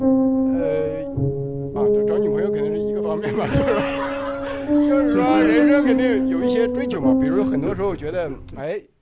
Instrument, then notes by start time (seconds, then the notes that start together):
tuba
0.00 C4
0.57 C#4
1.16 C#3
1.74 G#3
3.50 C#4
4.67 D4
5.26 D#4
5.55 D4
5.83 C4
6.40 B3
7.02 C4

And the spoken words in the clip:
呃，啊，找找女朋友肯定是一个方面吧， 就是就是说人生肯定有一些追求嘛，比如很多时候觉得，哎，